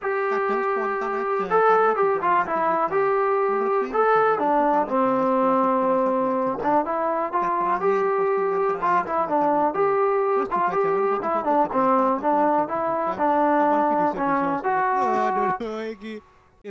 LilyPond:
\new Staff \with { instrumentName = "trombone" } { \time 4/4 \tempo 4 = 123 g'2. a'4 | g'8 f'8 e'4 g'2 | a'4 d'4 c'2~ | c'4. d'8 e'4 f'4 |
g'2 f'8 e'8 d'4 | g'4. f'8 g'4 e'8 d'8 | c'4 d'4 e'4 d'4~ | d'4 cis'4 fis'2 | }